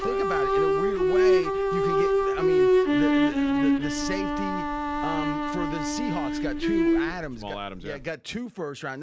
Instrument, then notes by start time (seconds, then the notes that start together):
viola
0.00 G4
0.96 F#4
1.43 G4
2.38 F#4
2.85 D4
3.31 C#4
3.81 D4
6.61 E4